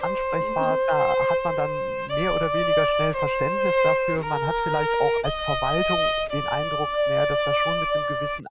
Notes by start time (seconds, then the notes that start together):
0.00 C5
2.09 D5
3.13 C5
4.22 A#4
5.23 D#5
6.29 D5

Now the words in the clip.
Ansprechpartner mhm. hat man dann mehr oder weniger schnell Verständnis dafür. Man hat vielleicht auch als Verwaltung den Eindruck, naja, dass da schon mit einem gewissen